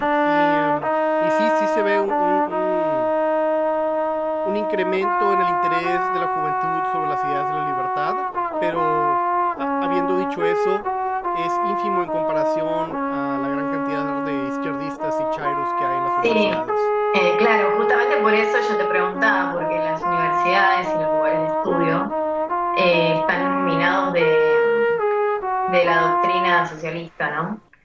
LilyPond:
\new Staff \with { instrumentName = "trombone" } { \time 4/4 \tempo 4 = 72 d'4 dis'4. d'8 dis'4~ | dis'2 f'4 fis'4~ | fis'2 f'16 dis'16 f'4 cis'8~ | cis'8 gis'8 fis'8 f'4 dis'4 cis'8~ |
cis'2 dis'8 f'4 dis'8 | gis'2. cis'8 dis'8 | f'4 dis'4 cis'8 dis'8 f'8 dis'8 | cis'4 ais'4 gis'8 fis'8 f'4 | }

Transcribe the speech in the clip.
Y, em, y sí, sí se ve un, un, un incremento en el interés de la juventud sobre las ideas de la libertad. Pero habiendo dicho eso, es ínfimo en comparación a la gran cantidad de izquierdistas y chairos que hay en las universidades. Eh, claro, justamente por eso yo te preguntaba, porque las universidades y los lugares de estudio eh, están minados de, de, la doctrina socialista, ¿no?